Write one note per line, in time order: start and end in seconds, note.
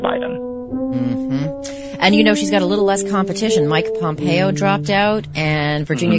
0.00 0.69 B3
0.70 1.39 C4
1.39 2.08 C#4
2.09 2.75 D4
2.75 3.44 G3
3.45 4.14 A3
4.18 4.87 D3